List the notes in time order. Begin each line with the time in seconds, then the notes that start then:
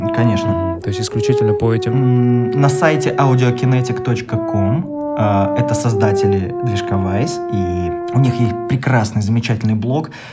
0.00 E4
0.81 F#4
1.08 G#4
1.61 F#4
4.27 E4
4.82 D4
5.89 G4
6.39 F4